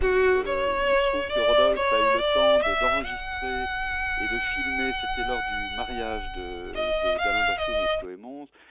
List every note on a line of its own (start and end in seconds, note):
0.01 0.45 F#4
0.45 1.29 C#5
1.29 1.73 D5
1.75 2.19 C#5
2.19 2.62 D5
2.62 3.03 E5
3.03 6.73 F#5
6.74 7.18 D#5
7.18 7.57 F5
7.57 8.01 D#5